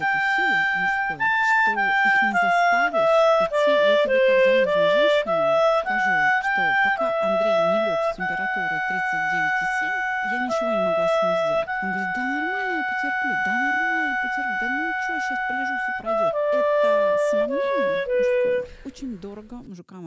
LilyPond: \new Staff \with { instrumentName = "clarinet" } { \time 4/4 \tempo 4 = 103 g''2 a''4 g''4 | f''4 e''4 d''4 c''4 | d''4 e''4 fis''4 g''4 | e''2 fis''2~ |
fis''2 e''2 | fis''1~ | fis''2.~ fis''8 e''8 | d''2 cis''4 b'4 | }